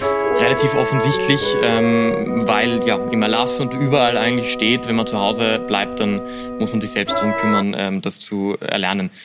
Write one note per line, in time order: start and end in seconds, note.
0.00 0.27 C#4
0.00 1.12 E4
0.00 0.57 G#4
0.00 2.24 C#5
0.30 0.57 B3
0.57 1.11 A3
0.57 1.41 A4
1.11 1.39 F#3
1.11 7.06 F#4
1.40 1.68 G#3
1.40 1.69 B4
1.69 2.25 A#3
1.69 2.26 C#5
2.24 7.06 B3
2.24 7.35 B4
2.24 7.05 D#5
7.06 7.63 C#4
7.06 7.63 E4
7.06 7.63 E5
7.35 7.63 A#4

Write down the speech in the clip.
relativ offensichtlich, ähm, weil ja im Erlass und überall eigentlich steht, wenn man zu Hause bleibt, dann muss man sich selbst darum kümmern, ähm, das zu erlernen.